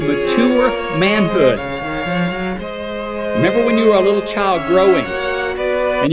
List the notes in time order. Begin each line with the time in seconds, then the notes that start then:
0.00 C#4 F4 G#4 C#5
0.25 C4
0.50 A#3 A#4
0.77 C#5
1.03 G#3 G#4 D#5
1.28 C5
1.54 C#3 C#5 F5
1.81 D#3
2.05 F3
2.30 F#3
2.58 G#3 C5 D#5
4.51 C#4 C#5 E5
5.01 A#3 F#4 F#5
5.56 B3 B4 D5